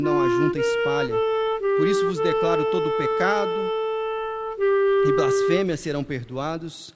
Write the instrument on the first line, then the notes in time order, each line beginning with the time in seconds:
clarinet
0.00 F4
0.54 A#4
1.08 A4
1.60 G4
2.14 A4
4.57 G4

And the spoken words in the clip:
não ajunta, espalha. Por isso vos declaro: todo pecado e blasfêmia serão perdoados